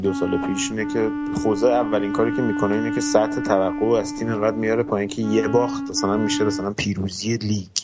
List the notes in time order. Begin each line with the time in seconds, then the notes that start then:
0.00 C#4
0.76 D4
5.18 C#4
5.92 D4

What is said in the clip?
دو سال پیش اینه که خوزه اولین کاری که می‌کنه اینه که سطح توقع از تیم انقدر میاره پایین که یه باخت مثلا میشه مثلا پیروزی لیگ.